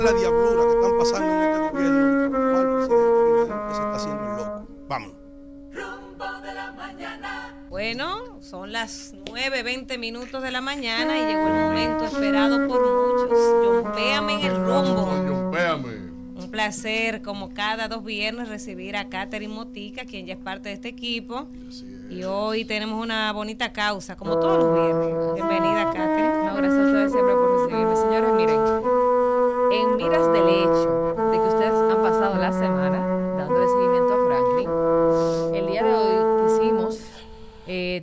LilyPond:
\new Staff \with { instrumentName = "bassoon" } { \time 4/4 \tempo 4 = 52 ais4 dis'8 cis'8 c'8 ais8 gis4 | cis'1~ | cis'4. dis'4 cis'8 b8 ais8 | gis8 fis4 b2~ b8~ |
b1~ | b4 e4 e'8 dis'8 cis'8 b8 | a4 b4 e4 a4 | fis4 b4 e4 a4 | }